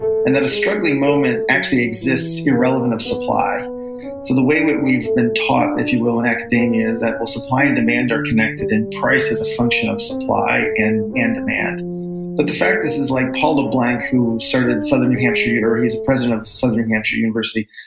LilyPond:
\new Staff \with { instrumentName = "tuba" } { \time 4/4 \tempo 4 = 119 a4 gis4 a4 fis4 | e4 ais4 b2 | cis'4 d'4 a4 d'4 | ais4 b4 cis'4 d'4 |
d4 g4 a4 ais4 | c'8 ais8 a4 c'4 f4~ | f4 a8 ais8 c'4 cis'4~ | cis'4 d'4 gis4 a4 | }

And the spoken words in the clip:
and that a struggling moment actually exists irrelevant of supply. So the way we've been taught, if you will, in academia is that well, supply and demand are connected, and price is a function of supply and and demand. But the fact is, is like Paul LeBlanc, who started Southern New Hampshire, or he's a president of Southern New Hampshire University,